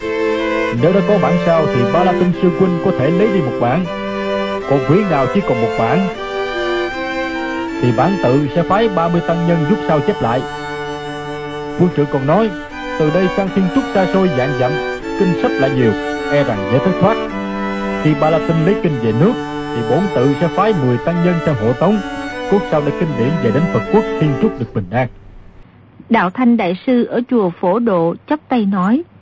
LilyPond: <<
  \new Staff \with { instrumentName = "violin" } { \time 4/4 \tempo 4 = 78 c''4 d''2 c''4~ | c''4 d''4 e''4 f''4 | g''2 a''4 fis''4~ | fis''1~ |
fis''8 g''4 fis''4 g''4 a''8 | g''8 fis''4 d''4 e''4.~ | e''8 fis''2. e''8 | fis''2 e''2 | }
  \new Staff \with { instrumentName = "violin" } { \time 4/4 a'8 b'8 c''4 b'4 g'4~ | g'4 b'4 c''2 | d''4 c''8 ais'8 a'2~ | a'1~ |
a'8 b'8 cis''8 d''2 a'8~ | a'4. fis'4 b'4 a'8~ | a'1~ | a'4 b'2 a'8 g'8 | }
  \new Staff \with { instrumentName = "viola" } { \time 4/4 e'4 a'4 g'8 f'8 e'4~ | e'4 g'2 a'4 | g'8 f'8 e'2 d'4~ | d'1~ |
d'4. cis'4 fis'4 e'8~ | e'8 d'2. cis'8~ | cis'8 d'2.~ d'8~ | d'2. cis'4 | }
  \new Staff \with { instrumentName = "cello" } { \time 4/4 a4 f4 g4 c4~ | c4 g4 c'8 b8 a4 | b4 c'4 cis'4 d'4~ | d'4 d2~ d8 d'8~ |
d'8 b4 ais4 b4 cis'8~ | cis'8 d'8 cis'8 b8 a8 g4 a8~ | a8 d2~ d8 d'4~ | d'8 cis'8 b8 a8 g4 a4 | }
>>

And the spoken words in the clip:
Nếu đã có bản sao thì Ba La Tinh Sư Huynh có thể lấy đi một bản. Còn quyển nào chỉ còn một bản, thì bản tự sẽ phái 30 tăng nhân giúp sao chép lại. Phương trưởng còn nói, từ đây sang thiên trúc xa xôi dạng dặm, kinh sách lại nhiều, e rằng dễ thất thoát. Khi Ba La Tinh lấy kinh về nước, thì bổn tự sẽ phái 10 tăng nhân theo hộ tống, cốt sao để kinh điển về đến Phật quốc thiên trúc được bình an. Đạo Thanh Đại Sư ở chùa Phổ Độ chắp tay nói,